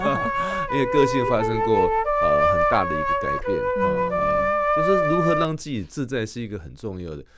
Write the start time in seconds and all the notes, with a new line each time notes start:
0.00 C#5
0.68 B4
1.38 A4
2.04 D5
2.72 C#5
3.43 B4
4.09 D5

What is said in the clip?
因为个性发生过呃很大的一个改变啊，呃，就是如何让自己自在是一个很重要的。